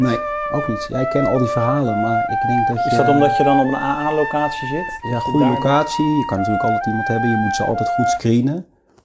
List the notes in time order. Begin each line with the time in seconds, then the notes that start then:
0.00 D5
0.91 E5
1.35 D5
1.83 F5
2.28 G5
2.75 F5
3.19 G5
3.64 A5
5.01 A#5
6.36 F5
6.80 G5
7.73 F5